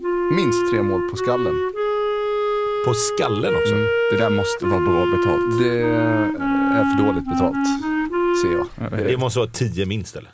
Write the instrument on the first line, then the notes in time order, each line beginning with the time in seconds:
clarinet
0.00 F4
1.13 F#4
1.73 G#4
3.43 A#4
4.60 F4
5.78 D#4
6.35 C#4
7.22 C4
7.49 C#4
7.78 D#4
8.09 F4